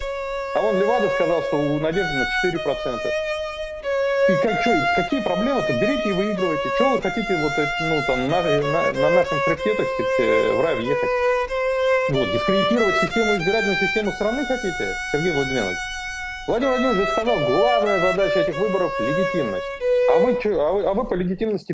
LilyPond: \new Staff \with { instrumentName = "violin" } { \time 4/4 \tempo 4 = 94 cis''2. fis''4 | dis''2 cis''4 f''4 | dis''2 cis''4 f''4~ | f''4 dis''8 cis''8 c''8 cis''8 c''4~ |
c''4 b'4 c''4 d''4 | e''8 f''8 g''4 fis''2~ | fis''2 e''4 d''4 | e''8 d''8 cis''2 b'4 | }